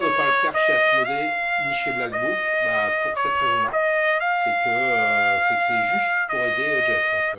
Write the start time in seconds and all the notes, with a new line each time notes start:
0.00 C#5
0.53 D#5
1.05 F5
2.11 D#5
3.15 C#5
3.72 D#5
4.20 F5
6.28 D#5